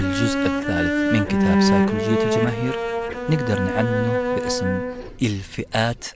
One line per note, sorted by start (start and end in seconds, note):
0.00 0.62 C#4
0.62 1.25 D4
1.28 1.88 G3
1.88 2.48 A3
2.48 3.11 A#3
3.12 5.00 B3